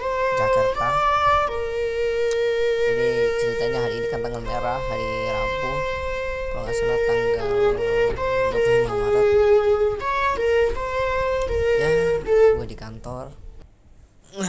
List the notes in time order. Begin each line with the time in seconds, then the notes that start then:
0.00 C5
0.74 D5
1.48 A#4
4.45 C5
6.66 A#4
7.39 G#4
7.77 A#4
8.16 C5
8.52 A#4
8.87 G#4
10.00 C#5
10.36 A#4
10.75 C5
11.48 A#4
12.25 A4